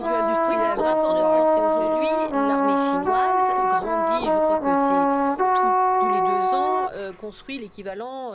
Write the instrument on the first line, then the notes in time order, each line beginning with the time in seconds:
trombone
0.00 E4
0.79 D#4
2.29 C#4
3.05 F#4
3.83 E4
4.24 D#4
4.61 C#4
5.38 F#4